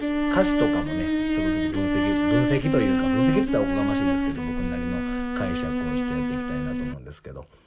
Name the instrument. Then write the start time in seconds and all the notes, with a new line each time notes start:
viola
0.00 D4
0.85 D#4
1.74 D4
2.62 C4
3.47 C#4
4.36 B3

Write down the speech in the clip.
歌詞とかもね、ちょっとずつ分析、分析というか、分析って言ったらおこがましいんですけど、僕なりの解釈をちょっとやっていきたいなと思うんですけど、